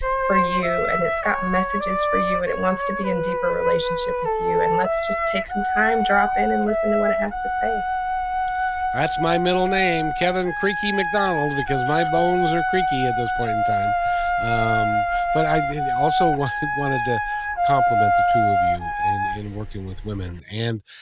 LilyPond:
\new Staff \with { instrumentName = "flute" } { \time 4/4 \tempo 4 = 99 c''4 e''4 cis''4 d''4 | cis''4 b'2 a'4 | e''4 fis''2 e''4 | fis''1~ |
fis''4~ fis''16 gis''2 fis''8.~ | fis''2~ fis''16 f''4.~ f''16~ | f''2 fis''4 gis''4~ | gis''4 f''2 gis''4 | }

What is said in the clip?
for you and it's got messages for you and it wants to be in deeper relationship with you and let's just take some time drop in and listen to what it has to say that's my middle name, Kevin Creaky McDonald, because my bones are creaky at this point in time. Um, but I also wanted to compliment the two of you in, in working with women and